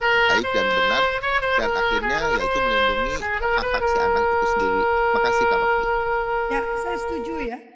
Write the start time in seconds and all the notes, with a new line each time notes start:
0.00 A#4
0.43 C5
1.21 C#5
1.41 C5
1.62 A#4
2.01 G#4
2.20 A#4
2.38 C5
3.21 G#4
3.40 A#4
3.61 B4
3.80 A#4